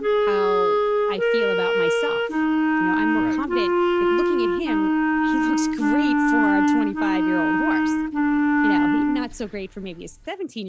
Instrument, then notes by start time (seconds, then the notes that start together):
clarinet
0.00 G#4
1.17 A#4
2.29 D#4
3.47 F4
4.62 D#4
5.77 D4
6.92 D#4
8.11 D4